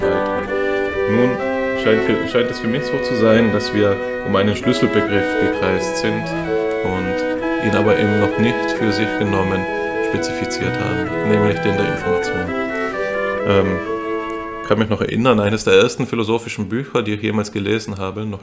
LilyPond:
<<
  \new Staff \with { instrumentName = "trumpet" } { \time 4/4 \tempo 4 = 130 g'4 d''2 e''4~ | e''4 dis''2.~ | dis''2 e''4 fis''4 | gis''2 fis''2 |
gis''4 fis''4 gis''4 fis''4 | gis''2 fis''2 | e''4 g''4 fis''4 e''4 | d''4 e''8 d''8 cis''2 | }
  \new Staff \with { instrumentName = "horn" } { \time 4/4 d'4 g'4 b'4 c''4 | a'4 b'2.~ | b'2 gis'4 b'4~ | b'4. cis''16 dis''16 cis''4 b'4~ |
b'1~ | b'2~ b'8 fis'8 b'8 a'8 | gis'4 b'4 a'4 g'8 a'8 | b'2 a'2 | }
  \new Staff \with { instrumentName = "cello" } { \time 4/4 b4 d'4 g'2 | fis'8 e'8 fis'2.~ | fis'2 e'4 dis'4 | e'2. dis'4 |
e'4 dis'4 e'4 dis'4 | e'2. dis'4 | b4 e'8 d'8 c'8 d'8 e'8 fis'8 | g'8 f'8 e'2. | }
  \new Staff \with { instrumentName = "tuba" } { \time 4/4 g4 b4 g4 c'4~ | c'4 b2.~ | b2 cis'4 b8 a8 | gis8 fis8 e4 a4 b4 |
e'4 b8 a8 gis4 fis4 | e8 fis8 gis8 a8 b4 b,4 | e2 a8 b8 c'4 | g4 gis4 a2 | }
>>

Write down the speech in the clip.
Beitrag. Nun scheint, für, scheint es für mich so zu sein, dass wir um einen Schlüsselbegriff gekreist sind und ihn aber eben noch nicht für sich genommen spezifiziert haben, nämlich den der Information. Ähm, kann mich noch erinnern, eines der ersten philosophischen Bücher, die ich jemals gelesen habe, noch